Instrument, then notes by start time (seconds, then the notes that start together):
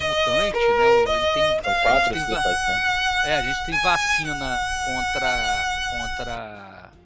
violin
0.00 D#5
0.54 A#4
1.06 D#5
1.63 F5
2.12 F#5
3.71 G#5
4.24 F#5